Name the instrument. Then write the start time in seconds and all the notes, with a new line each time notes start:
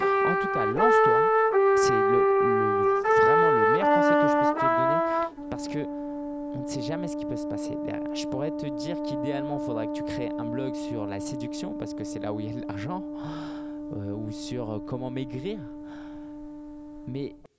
trombone
0.00 G4
0.78 A4
1.52 G4
3.03 A4
3.80 D4
4.56 E4
5.30 D4